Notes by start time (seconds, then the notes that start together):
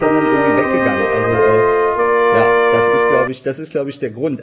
0.00 D#4 G4 A#4 D#5
0.34 D4
0.62 C4 C5
0.98 A#3
1.32 A3 F4
1.95 A#3 A#4 D5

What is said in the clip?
dann dann irgendwie weggegangen. Also äh, ja, das ist glaube ich, das ist glaube ich der Grund.